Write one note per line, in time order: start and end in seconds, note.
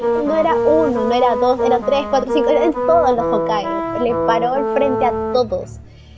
0.00 0.22 A#3
0.25 0.47 G#3
0.47 0.92 A#3
0.93 1.56 B3
1.56 1.79 A#3
1.80 2.25 G#3
2.27 2.72 A#3
2.73 3.15 B3
3.15 3.60 E3
3.62 4.07 E4
4.07 4.52 E3
4.52 5.39 A3